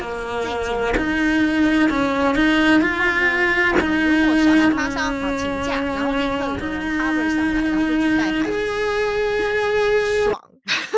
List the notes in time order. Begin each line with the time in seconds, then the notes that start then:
0.00 A#3
0.96 D#4
1.89 C#4
2.35 D#4
2.81 F4
3.80 D#4
4.71 C#4
6.59 D#4
8.45 G#4